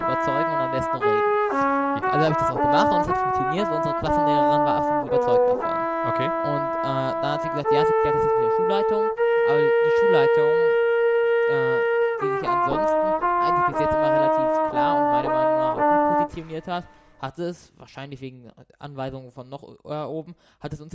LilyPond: \new Staff \with { instrumentName = "trombone" } { \time 4/4 \tempo 4 = 118 e'2 gis'4 cis'4 | fis'8 e'8 d'4 fis'4 e'4 | d'2 b4 e'4~ | e'2. a'4~ |
a'2 ais'2~ | ais'1 | g'8 f'8 dis'4 f'4 dis'4~ | dis'4 d'4 dis'4 d'4 | }